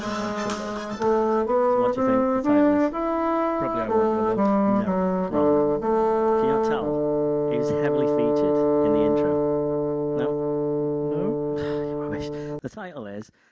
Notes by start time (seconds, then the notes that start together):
0.00 G#3
0.98 A3
1.45 B3
1.94 C4
2.42 D4
2.91 E4
3.88 A3
4.35 G3
4.86 F#3
5.30 D3
5.80 A3
6.80 D3